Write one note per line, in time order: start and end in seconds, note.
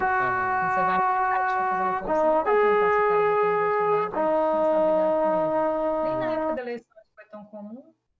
0.00 2.04 F#4
2.06 2.45 D#4
2.45 4.10 G#4
4.14 6.58 D#4